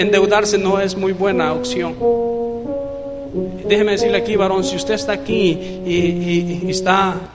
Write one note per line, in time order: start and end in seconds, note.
0.00 0.65 G#3
0.65 1.31 F#3
1.31 1.97 B3
2.00 2.64 A#3
2.64 3.30 C#4
3.34 3.64 F#3
3.64 3.97 G#3
3.98 4.31 A#3
4.33 4.61 F#3
4.61 5.27 C#4
5.29 5.95 F#3
5.97 6.61 F3
6.61 7.26 F#3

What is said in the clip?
endeudarse no es muy buena opción. Déjeme decirle aquí, varón, si usted está aquí y, está